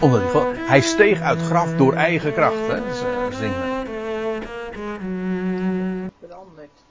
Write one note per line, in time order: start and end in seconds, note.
0.00 0.55 B3
0.55 1.10 E4
1.10 2.21 E3
2.23 2.77 A3
2.77 3.32 B3
3.32 3.86 C4
3.86 4.42 A3
4.44 4.72 A#3
4.75 5.00 G#3
5.00 6.09 F#3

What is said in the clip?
Omdat hij, God- hij steeg uit graf door eigen kracht, hè, zingt men. Dat heeft veranderd.